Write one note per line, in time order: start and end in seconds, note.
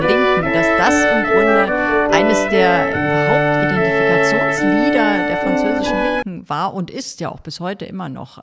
0.00 0.42 B3
0.00 0.41 F#4
0.00 0.42 B4
0.00 0.42 D5
0.41 0.85 C#4
0.41 0.83 E4
0.41 1.46 A4
0.41 0.83 E5
0.84 1.26 D4
0.84 1.23 F#5
1.23 1.67 A3
1.23 1.67 C#4
1.23 1.65 E5
1.46 1.67 G4
1.66 1.87 B3
1.66 2.51 D4
1.66 2.09 F#4
1.66 2.08 D5
1.88 2.08 A3
2.08 2.49 G3
2.08 2.51 B4
2.08 2.92 E5
2.49 2.91 A3
2.49 2.93 C#4
2.49 5.82 A4
2.92 3.76 D3
2.92 3.74 D4
2.92 3.76 F#5
3.74 4.57 A3
3.74 4.58 C#4
3.74 4.57 E5
4.57 5.41 D4
4.57 6.23 D4
4.57 5.82 F#5
5.42 5.84 C4
5.82 6.23 B3
5.82 6.23 B4
5.82 6.23 G#5